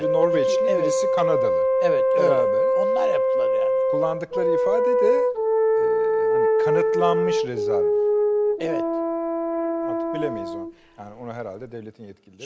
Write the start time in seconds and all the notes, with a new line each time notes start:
0.00 C5
4.31 B4
5.34 A4
7.53 G#4
8.58 E4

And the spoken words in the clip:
Biri Norveçli, İki- evet. birisi Kanadalı. Evet öyle. Beraber. Onlar yaptılar yani. Kullandıkları ifade de e, hani kanıtlanmış rezerv. Evet. Artık bilemeyiz onu. Yani onu herhalde devletin yetkilileri.